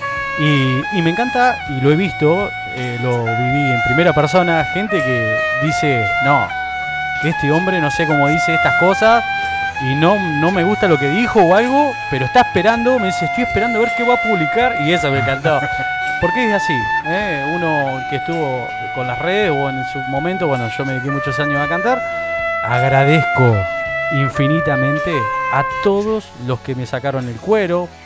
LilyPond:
\new Staff \with { instrumentName = "trumpet" } { \time 4/4 \tempo 4 = 74 cis''4 gis''4 fis''2 | f''4 fis''4 dis''4 f''4 | fis''4 gis''4 f''4 g''4 | gis''4 fis''4 gis''2 |
f''2. fis''4 | a''4 gis''4 fis''2~ | fis''2 d''4 e''4 | f''4 e''4 d''4 c''4 | }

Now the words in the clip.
Y, y me encanta, y lo he visto, eh, lo viví en primera persona, gente que dice, no, este hombre no sé cómo dice estas cosas y no, no me gusta lo que dijo o algo, pero está esperando, me dice, estoy esperando a ver qué va a publicar y eso me encantó. Porque es así, ¿eh? uno que estuvo con las redes o en su momento, bueno, yo me dediqué muchos años a cantar, agradezco infinitamente a todos los que me sacaron el cuero,